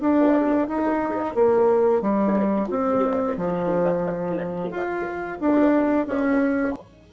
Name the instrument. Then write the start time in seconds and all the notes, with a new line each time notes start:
bassoon
0.00 D4
0.67 D#4
1.35 A#3
2.01 G3
2.69 C4
3.37 F3
4.70 F4
5.40 D4
6.06 C#4